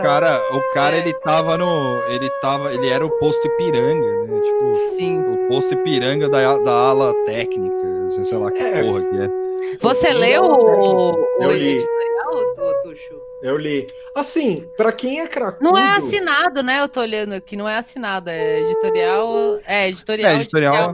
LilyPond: \new Staff \with { instrumentName = "horn" } { \time 4/4 \tempo 4 = 98 c''2 cis''2~ | cis''8 b'8 ais'2 gis'4 | fis'2 gis'2 | fis'1 |
b'2. ais'4 | b'8 cis''8 b'2.~ | b'1~ | b'2 a'4. gis'8 | }